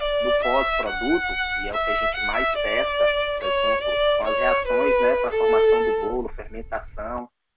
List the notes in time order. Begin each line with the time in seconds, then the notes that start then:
0.00 D5
0.42 E5
0.86 F#5
1.73 E5
2.14 F#5
2.34 E5
2.55 D5
3.41 C#5
3.81 D5
4.25 C#5
4.65 B4
5.31 A4